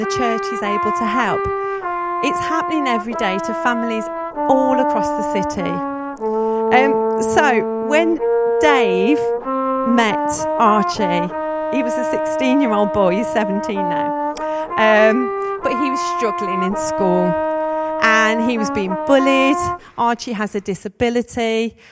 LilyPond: \new Staff \with { instrumentName = "trombone" } { \time 4/4 \tempo 4 = 97 g'4 f'4 g'4 f'4~ | f'4 e'2 d'4~ | d'4 cis'4 a2~ | a4~ a16 ais2 c'8.~ |
c'16 d'8 dis'8 f'8 d'8 dis'4.~ dis'16~ | dis'2~ dis'16 d'4 dis'8 f'16~ | f'16 g'4 f'4.~ f'16 dis'4~ | dis'2 cis'8 dis'8 f'4 | }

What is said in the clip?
the church is able to help. It's happening every day to families all across the city. Um, so when Dave met Archie, he was a 16 year old boy, he's 17 now. Um, but he was struggling in school and he was being bullied. Archie has a disability